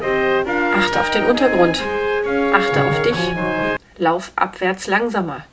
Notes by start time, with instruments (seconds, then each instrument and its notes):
0.00 double bass C4, horn G4, oboe C5, trumpet D#5
0.44 double bass D4, horn F4, oboe A#4, trumpet F5
0.90 double bass D#4, horn D#4, trumpet G5
1.32 double bass C4, oboe G#4, trumpet G#5
1.78 double bass G#3, horn G#4, oboe C5
2.22 double bass C#4, oboe C#5, trumpet F5
2.71 double bass C#3
2.90 double bass D#3
3.14 double bass F3, horn F#4, trumpet G#5
3.33 double bass F#3, horn D#4, oboe C5
3.61 double bass G#3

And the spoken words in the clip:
achte auf den Untergrund. Achte auf dich. Lauf abwärts langsamer.